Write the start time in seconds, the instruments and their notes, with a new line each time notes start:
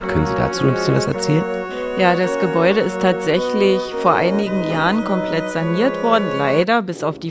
0.00 bassoon F#3, horn A#3, trumpet C#4, violin F#4
0.53 bassoon F3, horn G#3
1.10 bassoon F#3, horn A#3, trumpet F#4, violin C#5
1.68 bassoon G#3, horn B3
2.21 bassoon A#3, horn C#4
2.77 bassoon F#3, horn A#3
3.31 horn B3, bassoon B3, violin D#5
3.91 bassoon A#3, horn C#4
4.44 bassoon G#3, horn D#4, trumpet B4
5.00 bassoon F#3
5.56 bassoon F3, horn G#3, violin C#5